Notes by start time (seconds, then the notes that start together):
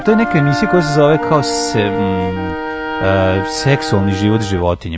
0.00 D4 F4 F5
1.16 A#3 A#4
2.31 D#4 G5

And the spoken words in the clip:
to je neka emisija koja se zove kao se... Mm, seksualni život životinje.